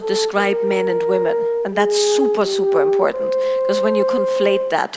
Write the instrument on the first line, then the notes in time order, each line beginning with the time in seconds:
horn
0.00 A4
0.36 A#4
1.71 G#4
2.41 G4
3.10 C5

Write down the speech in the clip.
describe men and women, and that's super, super important, because when you conflate that,